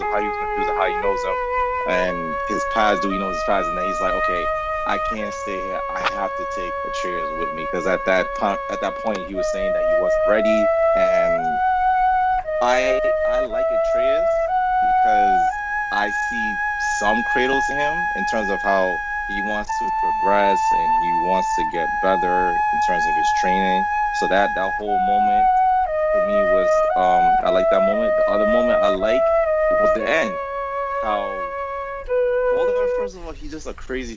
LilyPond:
\new Staff \with { instrumentName = "flute" } { \time 4/4 \tempo 4 = 58 gis'4 b'4 cis''4 dis''4~ | dis''4 cis''2.~ | cis''4 dis''4 e''4 fis''4 | dis''4 e''4 fis''4 gis''4~ |
gis''2. a''4~ | a''4 gis''2. | fis''4 dis''4 fis''8 e''8 dis''4 | e''8 dis''8 cis''2 b'4 | }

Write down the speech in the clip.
of how he was confused of how he knows him and his past. Do he knows his past? And then he's like, okay, I can't stay here. I have to take Atreus with me because at that point, at that point, he was saying that he wasn't ready. And I I like Atreus because I see some Kratos in him in terms of how he wants to progress and he wants to get better in terms of his training. So that that whole moment for me was um I like that moment. The other moment I like was the end. How Balder, first of all, he's just a crazy